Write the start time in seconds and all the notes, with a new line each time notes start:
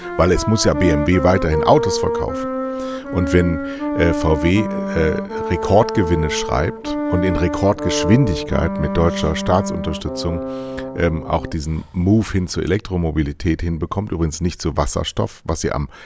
0.00 F4
0.32 E4
0.71 D4
1.10 C4
1.50 A#3
2.26 C4
3.02 C#4
3.78 D4
4.53 G3
5.28 A3
6.83 D4
7.75 D3
8.49 G3
10.03 C3